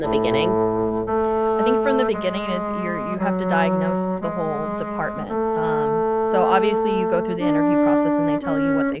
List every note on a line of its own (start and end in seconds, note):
0.02 1.06 A2
1.06 2.11 A3
2.12 3.17 G#3
3.18 4.21 F#3
4.21 5.26 G#3
5.28 7.38 A3
7.38 8.41 D4
8.41 8.93 C#4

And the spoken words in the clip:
the beginning? I think from the beginning is you're you have to diagnose the whole department. Um, so obviously you go through the interview process and they tell you what they